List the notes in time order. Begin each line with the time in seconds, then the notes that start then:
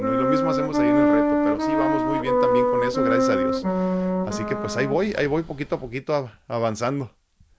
0.00 C4
0.71 D4
1.57 D#4
2.24 B3
2.92 C4
3.63 F#3
4.27 G#3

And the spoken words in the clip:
¿no? Y lo mismo hacemos ahí en el reto, pero sí vamos muy bien también con eso, gracias a Dios. Así que pues ahí voy, ahí voy poquito a poquito avanzando.